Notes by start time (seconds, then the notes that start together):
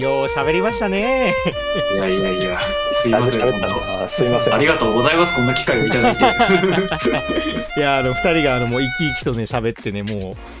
0.00 A#4
1.00 C5
1.52 D5
2.06 D#5
2.58 D5
3.07 D#5
4.10 D5
4.63 D#5
5.14 F5
5.66 F#5
6.13 F5
6.65 D#5
7.69 F5
8.70 F#5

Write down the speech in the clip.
よう喋りましたね。いやいやいや。すいません。喋った本当な。すいません。ありがとうございます。こんな機会をいただいて。いやあの2人があのもう生き生きとね喋ってねも